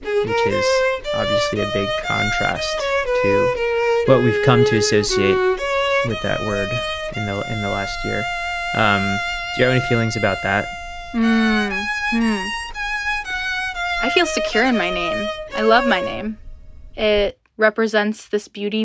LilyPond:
\new Staff \with { instrumentName = "violin" } { \time 4/4 \tempo 4 = 118 gis'8 ais'8 c''4 d''4 dis''4 | f''4 dis''8 cis''8 b'4 ais'4 | gis'2 fis'4 cis''4 | dis''2 f''2~ |
f''1~ | f''2 fis''4 gis''4 | ais''4 gis''4 fis''4 f''4 | dis''8 f''16 fis''16 dis''4. cis''4. | }